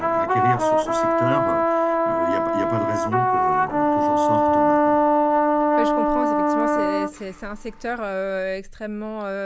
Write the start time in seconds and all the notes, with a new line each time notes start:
0.00 E4
0.28 F#4
0.57 D#4
0.85 E4
3.11 F#4
3.69 D4